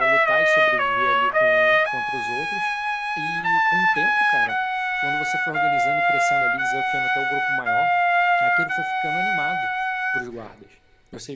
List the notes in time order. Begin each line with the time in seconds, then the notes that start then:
0.00 E5
0.26 D#5
0.78 C#5
1.33 D#5
1.85 G#5
3.43 A5
3.95 G#5
4.48 F#5
5.54 F5
6.57 F#5
7.65 F5
8.68 F#5